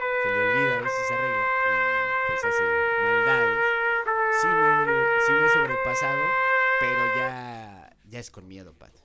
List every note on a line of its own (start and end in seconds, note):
0.00 0.81 B4
0.84 2.42 C5
2.42 4.04 A#4
4.06 4.86 A4
4.86 5.67 A#4
5.68 7.30 C5